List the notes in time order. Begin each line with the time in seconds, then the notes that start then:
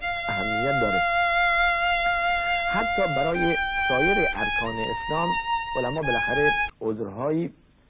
0.00 F5
3.34 G5
4.37 G#5
4.65 A#5
6.02 G#5